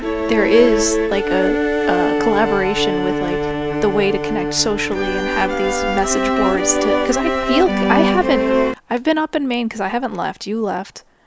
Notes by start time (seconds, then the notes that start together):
0.00 A3 E4 A4 C#5
1.09 D4 F#5
2.18 D3
4.93 B3 G4 G5
5.49 F5
6.01 C4 E5
6.53 B3 D4 D5
7.09 C4 E5
7.65 G3 B3 D5
8.19 A3 C4 C5
8.47 F#4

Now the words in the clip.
there is like a, a collaboration with like the way to connect socially and have these message boards to because i feel i haven't i've been up in maine because i haven't left you left